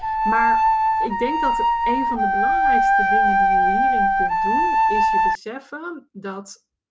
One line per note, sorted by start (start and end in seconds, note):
0.00 1.07 A5
1.09 2.15 A#5
2.15 4.28 G5
4.28 5.35 A5